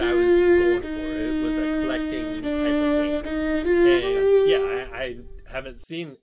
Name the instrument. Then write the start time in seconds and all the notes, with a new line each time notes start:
viola
0.00 F4
0.83 D#4
2.43 D4
3.25 D#4
3.65 F4
4.01 G4